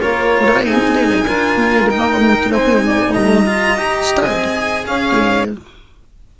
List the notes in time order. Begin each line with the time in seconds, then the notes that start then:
0.00 A#3 F4 A#4 C#5
0.63 C4 D#4 G#4 G#5
1.25 D4 F4 A#4
1.88 D#4 G5
2.50 C4 C5 G#5
2.85 D5
3.12 G3 D#5 A#5
3.45 F4
3.76 D#4 G4
4.22 C4 G#4 G#5
4.86 C#4 C#5 F5